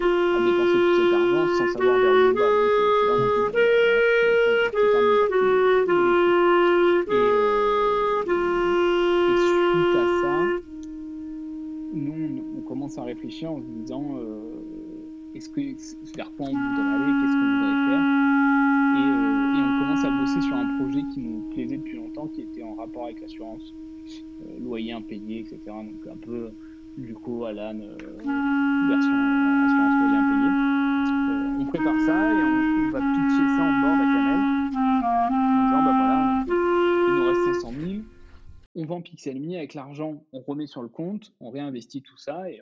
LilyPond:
\new Staff \with { instrumentName = "clarinet" } { \time 4/4 \tempo 4 = 51 f'4. fis'8 gis'4 ais'4 | gis'8 fis'8 f'4 gis'4 f'4~ | f'4 dis'2.~ | dis'2 cis'2~ |
cis'2 dis'2~ | dis'1 | cis'2. dis'4 | cis'4. c'16 ais16 c'4 f'4 | }